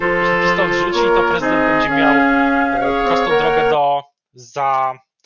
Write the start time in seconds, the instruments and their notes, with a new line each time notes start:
0.00 bassoon F3, clarinet F4, oboe A4, flute C5
0.91 bassoon A#3, oboe A#4, flute C#5
1.38 bassoon C4, clarinet D#4, oboe G#4, flute D#5
1.86 bassoon C#4, clarinet C#4, flute F5
2.80 clarinet G#4, oboe C#5
3.03 bassoon C4
3.28 bassoon A#3, clarinet A#4, flute F#5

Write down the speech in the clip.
Jeśli PiS to odrzuci, to prezydent będzie miał e, prostą drogę do za